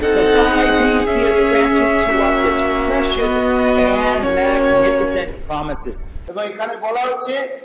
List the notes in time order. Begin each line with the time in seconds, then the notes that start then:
0.00 C4 D#4 A4 F#5
0.50 G#4
1.06 C#4 E5
2.09 A#3 F#4
3.15 B3 D#5
4.19 A#3 C#4 C#5